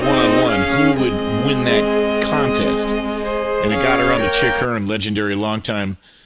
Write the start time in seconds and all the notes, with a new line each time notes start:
0.00 C4 D#4 G#4 D#5
0.45 C#4 F5
0.96 G#3 C4 D#5
3.23 G#4 C5
3.68 C#4 C#5 F5
4.17 A#3 A#4 G5